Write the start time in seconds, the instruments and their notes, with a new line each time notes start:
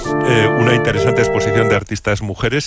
0.00 tuba D3, trombone A3, horn F4, trumpet D5
0.90 tuba G3, trombone A#3, horn G4, trumpet E5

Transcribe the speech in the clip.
eh, una interesante exposición de artistas mujeres.